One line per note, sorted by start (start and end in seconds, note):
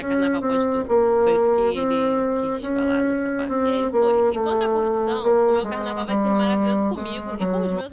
0.00 0.40 C#4
0.40 0.84 C4
0.88 1.74 A#3
1.74 2.60 C4
2.61 3.48 C#4
3.48 3.91 C4
3.92 4.33 A#3
4.33 5.20 A3
5.23 5.62 A#3
5.62 6.06 G#3
6.07 6.94 G3
6.94 7.38 G#3
7.39 7.81 F#3